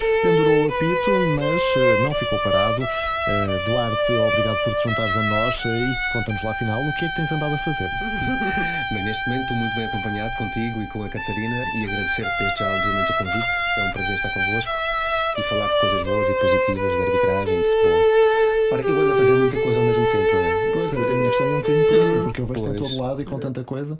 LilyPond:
\new Staff \with { instrumentName = "violin" } { \time 4/4 \tempo 4 = 86 a'4 b'4 c''4 d''4 | e''4 d''2 e''4 | fis''4 g''2.~ | g''1 |
a''4 g''8 f''8 e''4 f''4 | g''4 e''4 d''4 c''4 | b'4 a'2 g'4 | a'2 b'4 a'4 | }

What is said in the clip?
pendurou o apito, mas eh, não ficou parado. Eh, Duarte, obrigado por te juntares a nós e conta-nos lá afinal o que é que tens andado a fazer. Bem, neste momento estou muito bem acompanhado contigo e com a Catarina e agradecer-te desde já, obviamente, o convite. É um prazer estar convosco e falar de coisas boas e positivas de arbitragem e de futebol. Ora, eu ando a fazer muita coisa ao mesmo tempo, não é? Pois, a minha questão é um bocadinho por aí, porque eu vejo-te em Pois. todo lado e com tanta coisa.